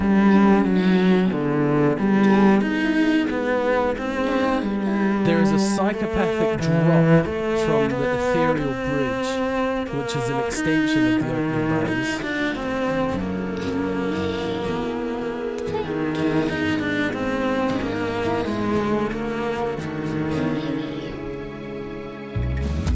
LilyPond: \new Staff \with { instrumentName = "cello" } { \time 4/4 \tempo 4 = 91 g4 fis4 d4 g4 | dis'4 b4 c'4 g4~ | g4 a4 e4 a4 | b4 c'2 ais4 |
dis'4 dis4 dis'8 d'8 c'4 | ais1 | dis4 dis'8 d'8 c'4 ais4 | gis4 ais4 dis2 | }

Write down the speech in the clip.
in me. Get her out of There is a psychopathic drop from the ethereal bridge, which is an extension of the opening bars.